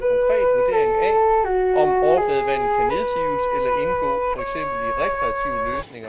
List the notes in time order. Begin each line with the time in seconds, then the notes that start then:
0.00 B4
0.72 A4
1.44 F#4
2.17 G#4
2.89 B4
4.36 C#5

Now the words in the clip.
konkret vurdering af, om overfladevandet kan nedsives eller indgå for eksempel i rekreative løsninger